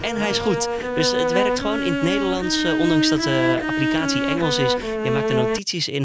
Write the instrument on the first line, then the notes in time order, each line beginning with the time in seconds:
cello
0.00 A#3
0.81 B3
1.59 C#4
2.40 D#4
3.18 E4
3.60 D#4
3.99 C#4
4.40 B3
4.81 A3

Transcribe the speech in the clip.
En hij is goed. Dus het werkt gewoon in het Nederlands, eh, ondanks dat de applicatie Engels is. Je maakt er notities in.